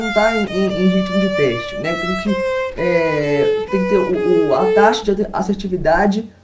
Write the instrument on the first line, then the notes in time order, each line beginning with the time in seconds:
violin
0.00 F5
0.46 D#5
0.69 D5
1.83 E5
2.26 C5
2.77 B4
3.20 A4
3.67 B4
4.13 G#4
4.58 A4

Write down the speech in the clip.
não está em, em, em, ritmo de teste, né? Tem que, é, tem que ter o, o, a taxa de assertividade